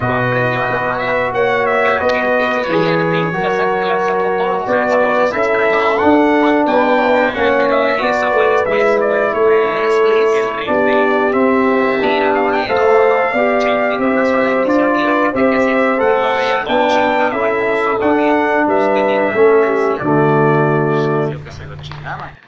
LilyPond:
<<
  \new Staff \with { instrumentName = "trumpet" } { \time 4/4 \tempo 4 = 90 dis''4. e''8 fis''8 e''8 dis''4 | cis''2. d''4 | e''4 fis''4 g''4 fis''8 e''8 | d''4 e''8 d''8 cis''2 |
d''4 e''4. f''16 g''16 f''4~ | f''4 e''4 d''4 e''4 | fis''4 g''4 e''4 fis''4 | e''2 d''2 | }
  \new Staff \with { instrumentName = "horn" } { \time 4/4 b'2 cis''4 b'4~ | b'4 ais'2 b'4 | a'2 b'4 cis''4 | b'2 a'2 |
g'2. c''4 | d''4 c''4. b'8 c''4~ | c''4 b'4 a'2 | b'4 a'8 g'8 fis'2 | }
  \new Staff \with { instrumentName = "trombone" } { \time 4/4 fis'1 | gis'4 fis'2. | e'4 d'2 cis'4 | fis'4 e'2. |
d'4 c'4 d'4 a'4 | g'2 f'4 g'4 | a'4 d'4 e'4 d'4~ | d'4 cis'4 a2 | }
  \new Staff \with { instrumentName = "tuba" } { \time 4/4 b,4 b4 ais4 b4 | e4 fis2 b4 | cis'4 d'4 b4 ais4 | b8 a8 gis4 a2 |
b4 c'4 b4 a4 | b4 c'4 d'4 c'4 | a4 b4 cis'4 d'4 | g4 a4 d2 | }
>>